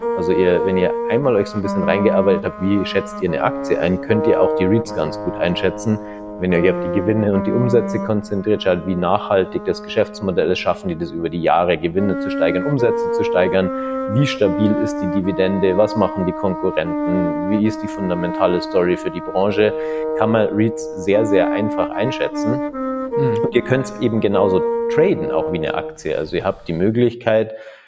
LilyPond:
\new Staff \with { instrumentName = "bassoon" } { \time 4/4 \tempo 4 = 74 ais4. gis8 g4 gis4 | cis4 dis4 gis,2 | f4 g4 gis2~ | gis2~ gis8. cis'4 ais16~ |
ais8. c'4 d'4 dis'4~ dis'16~ | dis'8. d'4 dis'2~ dis'16 | dis2 d'4 dis'8 d'8 | c'8 ais8 gis4 ais4 dis4 | }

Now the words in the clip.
Also ihr, wenn ihr einmal euch so ein bisschen reingearbeitet habt, wie schätzt ihr eine Aktie ein, könnt ihr auch die REITs ganz gut einschätzen. Wenn ihr euch auf die Gewinne und die Umsätze konzentriert, schaut, wie nachhaltig das Geschäftsmodell ist, schaffen die das über die Jahre, Gewinne zu steigern, Umsätze zu steigern, wie stabil ist die Dividende, was machen die Konkurrenten, wie ist die fundamentale Story für die Branche, kann man REITs sehr, sehr einfach einschätzen. Mhm. Und ihr könnt es eben genauso traden, auch wie eine Aktie. Also ihr habt die Möglichkeit,